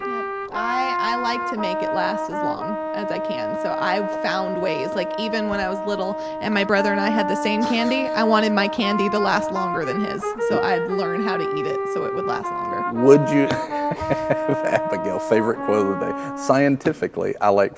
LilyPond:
\new Staff \with { instrumentName = "trombone" } { \time 4/4 \tempo 4 = 116 g'4 f'2 dis'4~ | dis'8 d'8 dis'2.~ | dis'1~ | dis'4 d'2 dis'4~ |
dis'4 f'4 dis'8 f'8 g'8. gis'16 | ais'4 g'2. | f'4 dis'4. d'8 dis'4~ | dis'2 cis'2 | }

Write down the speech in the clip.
I, I like to make it last as long as I can. So I found ways. Like even when I was little and my brother and I had the same candy, I wanted my candy to last longer than his. So mm. I'd learn how to eat it so it would last longer. Would you, Abigail, favorite quote of the day? Scientifically, I like